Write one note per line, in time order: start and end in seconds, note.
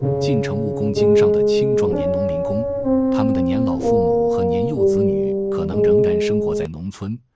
0.01 0.94 C#3
0.94 1.90 G#3
1.91 2.83 C#4
2.83 3.78 C4
3.82 4.76 A#3
4.76 5.71 G3
5.72 6.65 G#3